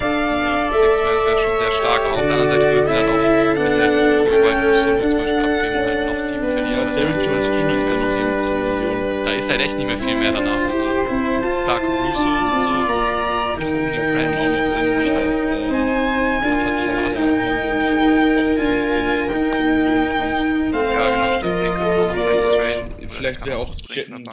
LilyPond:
<<
  \new Staff \with { instrumentName = "violin" } { \time 4/4 \tempo 4 = 84 f''4 e''2 d''4 | e''4 fis''4 g''4 fis''4~ | fis''4 g''2.~ | g''1 |
a''2 ais''4 g''4~ | g''2 gis''2 | g''2 gis''4 g''4~ | g''4 f''4 dis''4 d''4 | }
  \new Staff \with { instrumentName = "viola" } { \time 4/4 d''2 cis''4 a'4~ | a'1~ | a'4 b'2.~ | b'2 c''2~ |
c''4 d''2 ais'4~ | ais'2 c''4 ais'4~ | ais'1~ | ais'4 c''4 ais'8 a'8 ais'4 | }
  \new Staff \with { instrumentName = "cello" } { \time 4/4 a'2~ a'8 g'8 fis'4 | e'4 d'4 cis'4 d'4~ | d'1~ | d'2 e'8 f'8 g'8 e'8 |
f'2. dis'4~ | dis'2. f'4 | dis'2 f'4 dis'4~ | dis'4 c'4 f'2 | }
  \new Staff \with { instrumentName = "tuba" } { \time 4/4 d'4 a2 d4 | cis'4 b4 a4 d'4 | cis'4 b4 g2~ | g2 c'8 d'8 e'8 c'8 |
f'8 e'8 d'8 c'8 ais4 dis4 | dis'4 cis'4 c'4 d'4 | dis'2 d'4 dis'4~ | dis'4 a4 f4 ais4 | }
>>